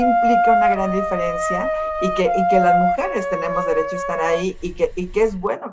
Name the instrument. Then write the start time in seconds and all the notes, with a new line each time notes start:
flute
0.00 F5
0.74 D#5
2.24 F5
2.99 C#5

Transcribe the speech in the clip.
implica una gran diferencia y que, y que las mujeres tenemos derecho a estar ahí y que, y que es bueno